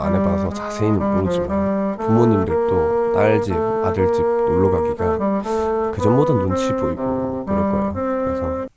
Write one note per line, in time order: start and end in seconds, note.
0.02 0.49 G3
0.49 0.98 G#3
0.98 1.23 G3
1.24 1.48 F3
1.48 1.97 G3
1.97 2.46 A3
2.47 3.47 A#3
3.48 3.96 A3
3.96 4.95 A#3
4.97 5.18 A3
5.18 5.43 G3
5.43 5.93 A3
5.98 6.47 B3
6.48 6.95 C4
6.95 7.44 C3
7.45 7.93 G3
7.93 8.68 C4